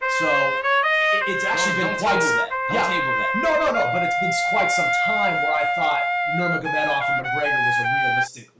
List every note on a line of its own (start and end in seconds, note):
0.01 0.62 C5
0.62 0.83 C#5
0.83 1.21 D#5
1.21 2.04 C5
2.06 2.47 A#4
2.50 3.73 C5
3.73 6.63 F5
6.64 7.00 G#5
7.00 7.21 F5
7.24 7.44 F#5
7.44 7.84 G#5
7.84 8.26 G5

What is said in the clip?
So it, it's actually don't, been don't quite table that. Don't yeah. table that. No, no, no. But it's been quite some time where I thought Nurmagomedov and McGregor was a realistic